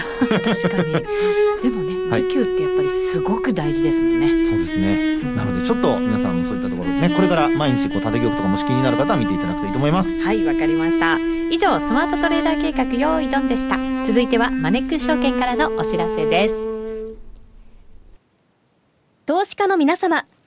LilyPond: \new Staff \with { instrumentName = "viola" } { \time 4/4 \tempo 4 = 112 ais'2 gis'4 fis'4~ | fis'2~ fis'8. e'4~ e'16~ | e'8. dis'4 b2~ b16~ | b8. cis'8 d'8 e'8 cis'8 d'4~ d'16~ |
d'2~ d'8. e'4~ e'16~ | e'4.~ e'16 d'2 c'16~ | c'1 | b4 a2. | }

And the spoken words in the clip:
確かに。でもね、時給ってやっぱりすごく大事ですもんね。そうですね。なので、ちょっと皆さんもそういったところ、ね、これから毎日こう縦玉とかもし気になる方は見ていただくといいと思います。はい、わかりました。以上、スマートトレーダー計画用意ドンでした。続いては、マネックス証券からのお知らせです。投資家の皆様、